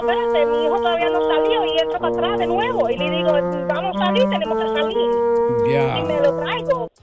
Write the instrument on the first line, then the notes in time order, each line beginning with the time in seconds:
bassoon
0.00 A#3
0.98 D#3
1.98 A#2
2.96 F3
3.92 G3
4.43 A3
4.92 A#3
5.90 E3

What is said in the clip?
espérate, mi hijo todavía no salió y entro para atrás de nuevo y le digo, vamos a salir, tenemos que salir. Ya. Y me lo traigo.